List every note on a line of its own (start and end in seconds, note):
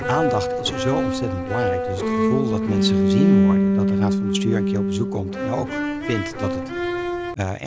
0.00 0.67 B3
0.71 1.48 C4
1.48 1.98 B3
2.01 2.66 A3
2.66 5.33 G3
5.33 5.67 C4
5.69 6.01 D4
6.01 6.34 E4
6.35 6.68 C4
6.68 7.34 F4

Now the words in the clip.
aandacht is zo ontzettend belangrijk. Dus het gevoel dat mensen gezien worden, dat de raad van bestuur een keer op bezoek komt en ook vindt dat het uh,